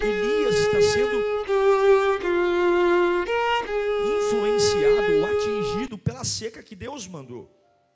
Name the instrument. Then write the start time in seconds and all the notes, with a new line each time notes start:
violin
0.00 G#4
1.47 G4
2.22 F4
3.26 A#4
3.66 G#4